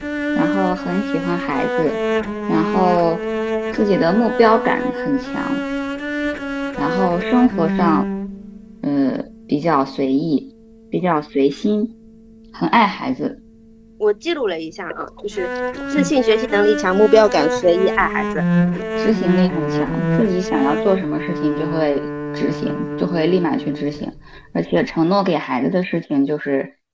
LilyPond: \new Staff \with { instrumentName = "cello" } { \time 4/4 \tempo 4 = 80 d'4 cis'4 b8 a8 gis4 | a4 b2 cis'4 | d'8 cis'8 b8 a8 g4 a4~ | a1~ |
a1~ | a8 b8 cis'8 a8 d'8 cis'8 b8 a8 | gis8 f8 a8 fis8 d8 e8 a4 | d1 | }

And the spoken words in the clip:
然后很喜欢孩子，然后自己的目标感很强。然后生活上，呃，比较随意，比较随心，很爱孩子。我记录了一下啊，就是自信、学习能力强、目标感、随意、爱孩子，执行力很强，自己想要做什么事情就会执行，就会立马去执行。而且承诺给孩子的事情就是